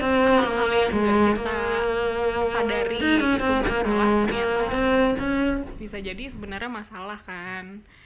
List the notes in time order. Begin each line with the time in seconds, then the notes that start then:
0.00 C4
0.44 A#3
0.92 G#3
1.36 A#3
3.00 D#4
3.20 C#4
3.40 C4
3.67 A#3
3.84 G#3
4.30 A#3
4.71 C4
5.18 C#4